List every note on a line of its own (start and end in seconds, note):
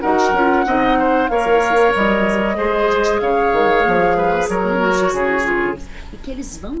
0.00 0.32 D#4
0.00 0.34 F#4
0.00 0.65 A#4
0.00 1.28 F#5
0.32 0.64 C#4
0.32 0.65 F4
0.65 1.30 C4
0.65 1.29 D#4
0.65 0.98 D#5
0.98 1.30 C5
1.28 1.93 A#3
1.28 2.55 A#4
1.28 2.56 C#5
1.28 1.92 F5
1.95 2.57 G3
1.95 3.19 D#5
2.55 3.21 G#3
2.55 4.79 G#4
2.55 3.20 C5
3.19 3.52 C#3
3.19 4.17 C#5
3.19 4.47 F5
3.52 3.84 D#3
3.87 4.49 F3
4.17 4.49 B4
4.48 5.12 F#3
4.48 5.13 A#4
4.48 5.76 C#5
4.79 5.43 F#4
5.13 5.77 C#3
5.13 5.77 G#4
5.43 5.75 F4